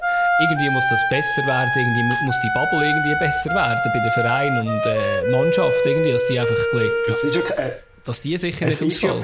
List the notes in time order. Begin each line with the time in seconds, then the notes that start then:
0.00 F5
0.55 G5
1.12 G#5
2.28 F#5
3.47 F5
4.64 D#5
4.94 C#5
5.21 B4
6.38 A#4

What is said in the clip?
irgendwie muss das besser werden, irgendwie muss die Bubble irgendwie besser werden bei den Vereinen und äh, Mannschaft irgendwie, dass die einfach ein bisschen, das ist ja, äh, dass die sicher nicht ausfallen.